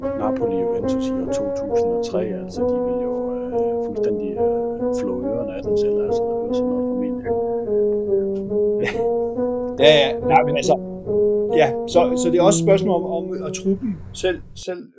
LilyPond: \new Staff \with { instrumentName = "tuba" } { \time 4/4 \tempo 4 = 141 cis'8 c'8 ais4 c'4 cis'4 | ais4 fis4 b2~ | b16 ais4 gis4 ais4 b8.~ | b16 cis'4 gis4 ais4 b8.~ |
b4 ais4 gis4 g4 | gis4 ais4 b4 ais4 | b4 fis4 gis4 ais4 | b4 e4 fis2 | }